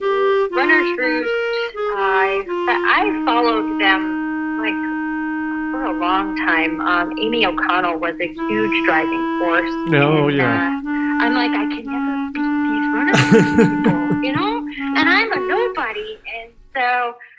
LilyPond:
\new Staff \with { instrumentName = "clarinet" } { \time 4/4 \tempo 4 = 122 g'4 f'4 dis'8 ais'4 gis'8 | g'4 f'4 dis'2~ | dis'1~ | dis'1~ |
dis'4 e'2.~ | e'4 cis'4 d'2 | cis'4 d'2.~ | d'2 cis'4 fis'4 | }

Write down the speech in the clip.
Runners Roost, I I followed them like for a long time. Um, Amy O'Connell was a huge driving force. Oh and, yeah. Uh, I'm like, I can never beat these runners people, you know? And I'm a nobody. And so